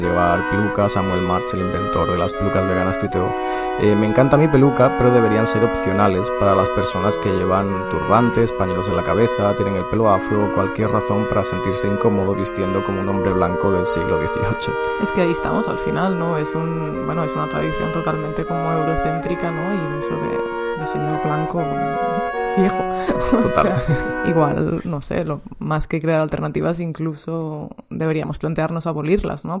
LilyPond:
<<
  \new Staff \with { instrumentName = "flute" } { \time 4/4 \tempo 4 = 78 b'4 dis''2 e''4 | fis''4 gis''4 fis''4 e''4 | dis''4 cis''2 dis''4~ | dis''4 cis''4 dis''2~ |
dis''4 d''2 dis''4~ | dis''1 | f''4 cis''2 fis''4 | f''4 fis''4 dis''4 b'4 | }
  \new Staff \with { instrumentName = "oboe" } { \time 4/4 fis'4 b'4 dis''4 cis''4 | b'2 cis''2 | b'2 ais'4 b'4~ | b'4 gis'8 ais'8 b'2 |
c''4 ais'2.~ | ais'2 c''2 | cis''4 gis'4 ais'4. c''8 | cis''2 b'4 fis'4 | }
  \new Staff \with { instrumentName = "clarinet" } { \time 4/4 dis'4 fis'4 gis'2 | fis'4 e'8 dis'8 cis'2 | fis'4 gis'4 fis'2~ | fis'4 e'4 fis'2 |
f'4. g'8 gis'4 g'4~ | g'2. gis'4~ | gis'4 f'2 fis'4 | gis'4 fis'2 dis'4 | }
  \new Staff \with { instrumentName = "bassoon" } { \time 4/4 b2 c'4 cis'4 | dis'4 e'4 ais2 | b4 e4 fis4 b4~ | b4 cis'4 b4. ais8 |
gis4 ais2 dis4~ | dis4 dis'4 c'4 gis4 | cis'2 ais4 dis'4 | cis'8 b8 ais8 fis8 b4 b,4 | }
>>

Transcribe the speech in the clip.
llevar pelucas, Samuel March, el inventor de las pelucas veganas, tuiteó, eh, me encanta mi peluca, pero deberían ser opcionales para las personas que llevan turbantes, pañuelos en la cabeza, tienen el pelo afro o cualquier razón para sentirse incómodo vistiendo como un hombre blanco del siglo XVIII. Es que ahí estamos al final, ¿no? Es un, bueno, es una tradición totalmente como eurocéntrica, ¿no? Y de eso de, de señor blanco viejo. O Total. sea, igual, no sé, lo, más que crear alternativas, incluso deberíamos plantearnos abolirlas, ¿no?